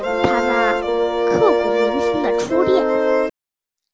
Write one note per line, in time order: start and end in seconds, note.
0.00 0.84 A3
0.00 0.82 C5
0.00 0.81 F5
0.07 2.48 F4
0.81 2.48 A#3
0.81 2.49 A#4
0.81 2.46 D5
2.48 3.30 C4
2.48 3.30 D#4
2.48 3.30 A4
2.48 3.30 C5